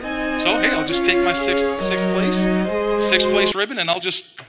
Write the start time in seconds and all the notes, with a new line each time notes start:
0.00 C4 D#4 D#5 G#5
0.45 F#5
0.87 C#4 F4 C#5 F5
1.37 G#4
1.78 F#3 A#4 D#5
2.20 D#4
2.64 G#3 G#4 C5
3.11 F#4